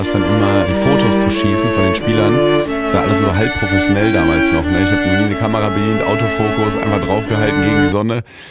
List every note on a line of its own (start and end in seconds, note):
0.00 0.67 A#3
0.00 0.66 D4
0.00 0.69 F4
0.00 1.34 D5
0.66 1.33 G3
0.66 1.98 E4
0.66 1.34 A#4
1.33 1.99 A3
1.33 7.92 A4
1.33 2.00 C#5
2.00 2.65 D3
2.00 2.65 F4
2.00 2.66 D5
2.65 3.30 A3
2.65 3.31 C#4
2.65 3.33 E5
3.30 3.96 D4
3.30 3.99 D4
3.30 3.95 F#5
3.95 4.63 C#4
3.95 4.63 E4
3.95 4.61 G5
4.63 5.28 D4
4.63 5.29 D4
4.63 5.30 F#5
5.28 7.26 A3
5.28 7.25 C#4
5.28 7.28 E5
7.25 7.92 D3
7.25 7.91 D4
7.25 7.92 F#5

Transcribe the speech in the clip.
es dann immer, die Fotos zu schießen von den Spielern. Das war alles so halb professionell damals noch. Ne? Ich habe noch nie eine Kamera bedient, Autofokus, einfach draufgehalten gegen die Sonne,